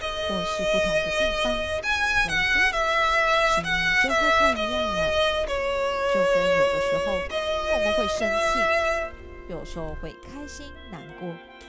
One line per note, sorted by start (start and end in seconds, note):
0.00 1.82 D#5
1.83 2.28 G#5
2.29 2.72 F#5
2.72 3.63 E5
3.64 4.09 F#5
4.09 4.55 E5
4.55 5.46 D#5
5.47 7.29 C#5
7.30 8.20 D#5
8.20 9.11 E5